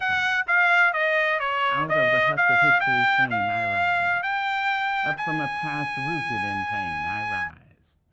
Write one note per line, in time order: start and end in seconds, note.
0.00 0.46 F#5
0.47 0.93 F5
0.93 1.39 D#5
1.39 1.86 C#5
1.89 2.35 D#5
2.36 2.80 F5
2.80 3.27 G5
3.30 4.22 F5
4.22 5.16 G5
5.17 7.50 G#5